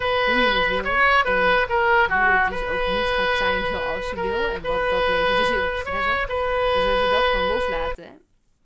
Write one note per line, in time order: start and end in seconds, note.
0.00 0.83 B4
0.84 1.24 C#5
1.24 1.66 B4
1.69 2.09 A#4
2.09 2.51 F#4
2.51 4.16 B4
4.16 4.58 A#4
4.64 5.85 B4
5.85 6.27 C#5
6.28 7.95 B4